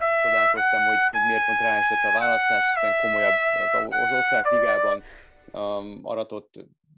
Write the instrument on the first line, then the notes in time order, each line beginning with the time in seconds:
trumpet
0.00 E5
0.56 F#5
1.13 G#5
2.21 F#5
2.76 E5
3.91 F#5
4.44 D5